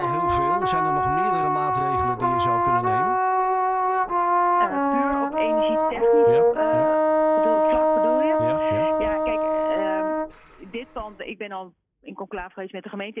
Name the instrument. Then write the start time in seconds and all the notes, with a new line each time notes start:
trombone
0.00 F4
0.61 F#4
2.21 F4
2.83 F#4
4.09 F4
4.70 C#4
5.31 D#4
5.96 A#3
6.55 D#4